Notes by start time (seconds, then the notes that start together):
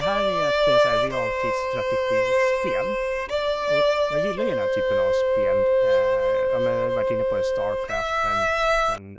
0.00 D5
1.10 C5
3.29 D5
4.36 C5
7.88 E5